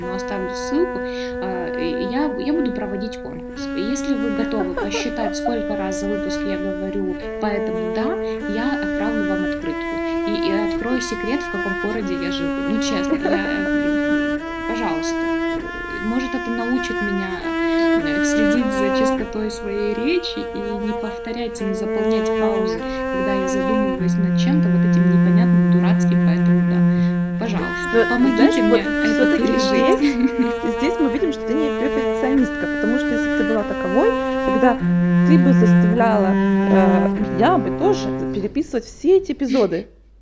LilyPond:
\new Staff \with { instrumentName = "cello" } { \time 4/4 \tempo 4 = 50 b2. cis'4 | d'2 a4 d'4 | e'4 f'4 cis'4 d'4 | e'4 f'4. e'8 d'8 c'8 |
ais2 a4 c'4 | f2. f'8 e'8 | d'8 c'8 ais4 a4 d'4 | c'4 f4 g4 c4 | }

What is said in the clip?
но оставлю ссылку, а, я, я буду проводить конкурс. Если вы готовы посчитать, сколько раз за выпуск я говорю поэтому да, я отправлю вам открытку и, и открою секрет, в каком городе я живу. Ну, честно, я, пожалуйста, э, может это научит меня э, следить за чистотой своей речи и не повторять и не заполнять паузы, когда я задумываюсь над чем-то вот этим непонятным, дурацким, поэтому да. Пожалуйста, Но, помогите знаешь, мне вот это пережить. Здесь, здесь мы видим, что ты не перфекционистка, потому что если бы ты была таковой, тогда ты бы заставляла э, меня бы тоже переписывать все эти эпизоды.